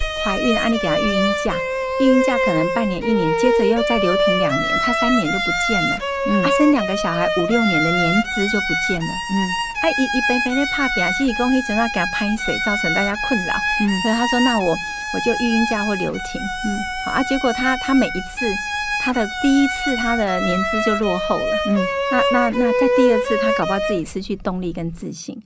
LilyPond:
\new Staff \with { instrumentName = "violin" } { \time 4/4 \tempo 4 = 80 dis''4 d''4 c''2 | ais'4 d''4 e''4 f''4 | cis''4 dis''4 f''4 fis''4 | ais''4 gis''4 fis''4 gis''4~ |
gis''8 fis''4 gis''4 ais''4 gis''8~ | gis''4. fis''2~ fis''8~ | fis''8 gis''4 fis''4. e''4 | dis''4 cis''4 b'4 cis''8 dis''8 | }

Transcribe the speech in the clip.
怀孕，啊你给她育婴假。育婴假可能半年一年，接着又再留停两年，她三年就不见了。嗯，啊，生两个小孩五六年的年资就不见了。嗯，啊，一一边边的怕表自己公一直要给她拍水，造成大家困扰。嗯，所以他说，那我我就育婴假或留停。嗯，好啊，结果他他每一次。他的第一次，他的年资就落后了。嗯，那那那在第二次，他搞不好自己失去动力跟自信。